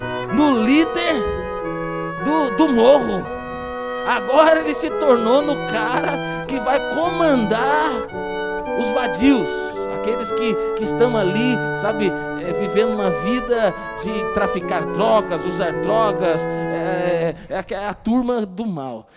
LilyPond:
<<
  \new Staff \with { instrumentName = "oboe" } { \time 4/4 \tempo 4 = 111 b'8 cis''8 dis''2 cis''4~ | cis''2 dis''2~ | dis''4 e''4 fis''4 g''4 | fis''4 g''8 fis''8 e''4 fis''4 |
g''4 fis''4 e''2 | fis''2. e''4 | d''4 cis''4 d''4 cis''8 b'8 | a'2 gis'2 | }
  \new Staff \with { instrumentName = "horn" } { \time 4/4 fis'4 b'2. | ais'2 b'2~ | b'1~ | b'2 c''8 b'8 a'4 |
b'4 fis'4 b'4 a'4~ | a'2. b'4~ | b'4 a'2 gis'4 | fis'2 e'2 | }
  \new Staff \with { instrumentName = "trombone" } { \time 4/4 dis'8 e'8 fis'4 gis'2 | fis'1~ | fis'4 gis'4 fis'4 e'4 | dis'4 e'8 d'8 cis'4 d'4~ |
d'2. cis'4 | d'2. b4~ | b4 e'4 a8 b8 cis'4~ | cis'4 b2. | }
  \new Staff \with { instrumentName = "tuba" } { \time 4/4 b,4 b8 ais8 gis8 fis8 e4 | fis2 b2~ | b8 ais8 gis8 fis8 e8 dis8 e4 | b4 e4 a4 fis4 |
b4 a4 g4 a4 | d2 d'4 gis4~ | gis4 a4 fis4 f4 | fis8 e8 dis4 e2 | }
>>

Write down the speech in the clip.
no líder do, do morro. Agora ele se tornou no cara que vai comandar os vadios, aqueles que, que estão ali, sabe, é, vivendo uma vida de traficar drogas, usar drogas, é, é, é, é a turma do mal.